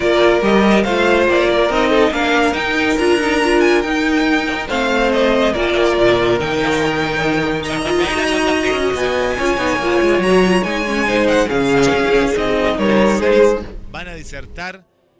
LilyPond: <<
  \new Staff \with { instrumentName = "violin" } { \time 4/4 \tempo 4 = 141 d''4 dis''4 f''4 d''4 | dis''4 f''4 g''4 ais''4~ | ais''8 gis''8 g''2 f''4 | dis''4 d''2 g''4~ |
g''2 ais''2~ | ais''4 gis''2. | ais''4 gis''4. fis''8 f''4~ | f''4 dis''4 cis''4 c''4 | }
  \new Staff \with { instrumentName = "violin" } { \time 4/4 ais'2 c''4. ais'8~ | ais'8 a'8 ais'2.~ | ais'2. c''4~ | c''4 ais'2.~ |
ais'2 dis''2~ | dis''2 cis''2~ | cis''2 c''4 gis'4~ | gis'2 ais'4 gis'4 | }
  \new Staff \with { instrumentName = "viola" } { \time 4/4 f'4 g'4 f'2 | dis'4 d'4 dis'4 f'8 dis'8 | f'4 dis'2 c'4~ | c'4 f'2 dis'4~ |
dis'2~ dis'8 f'8 fis'4~ | fis'2 f'8 dis'8 f'4 | fis'8 f'8 dis'8 cis'8 dis'4 cis'4~ | cis'4 dis'2. | }
  \new Staff \with { instrumentName = "cello" } { \time 4/4 ais4 g4 a4 ais4 | c'4 ais4 dis'4 d'4~ | d'4 dis'2 a4~ | a4 ais4 ais,4 dis4~ |
dis2. dis'4~ | dis'8 cis'8 b4 cis'8 b8 ais8 gis8 | fis4 gis2 cis4 | cis'4 c'4 g4 gis4 | }
>>